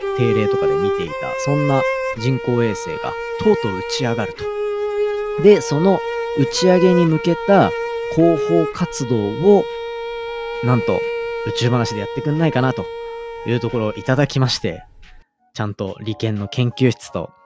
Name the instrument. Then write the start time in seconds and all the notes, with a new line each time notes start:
violin
0.00 G4
1.06 C5
2.16 A#4
4.38 G#4
5.48 A#4
6.54 B4
7.10 A#4
8.19 G#4
8.77 A#4